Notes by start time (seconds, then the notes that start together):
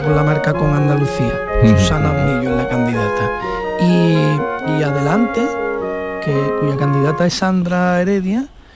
0.00 A#3 C#4 C#5 F#5
0.29 D#4
0.52 F3 F4 G#5
0.74 D#3 F#4 C5
0.99 F3 G#4 C#5
1.24 F#3
1.47 G#3 C5 D#5
1.94 C#4 C#5 F5
2.20 B3
2.44 A#3 C#4 F#5
2.69 D#4
2.89 G#3 F4 B4 G#5
3.40 F#3 A#4 A#5
3.63 D#4
3.88 G#3 C5 G#5
4.14 F4
4.36 A#3 C#5 F#5
4.60 C4 D#4 G#4
4.83 C#4 F5
5.10 C4
5.32 A#3 A#4
5.56 G#3
5.80 F#3 D#5
6.27 G#3 C4 G#4
6.74 C#3 F4 C#5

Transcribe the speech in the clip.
con la marca con Andalucía, Susana Ornillo es la candidata, y, adelante, que, cuya candidata es Sandra Heredia,